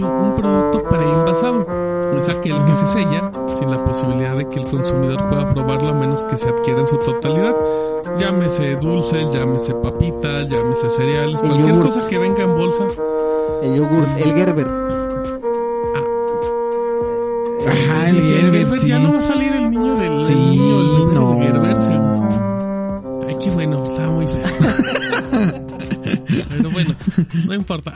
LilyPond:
\new Staff \with { instrumentName = "bassoon" } { \time 4/4 \tempo 4 = 73 c8 d8 e4 f4 g4 | c4.~ c16 f8 g8 a4 ais16~ | ais8. dis4 f4 ais,4~ ais,16~ | ais,8. ais4 a4 ais4 dis16~ |
dis8. dis'8 d'8 c'4 ais4~ ais16~ | ais2 c'4 d'4 | a4 b4 c'4 g4 | c1 | }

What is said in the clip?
un producto para envasado? es aquel que se sella sin la posibilidad de que el consumidor pueda probarlo a menos que se adquiera en su totalidad. Llámese dulces, llámese papitas, llámese cereales, cualquier cosa que venga en bolsa. El yogurt, el, Gerber. Ah. Ajá, el, Gerber, Ya no va a salir el niño del niño, el bebé del Gerber. Ay, qué bueno, estaba muy feo. Pero bueno, no importa.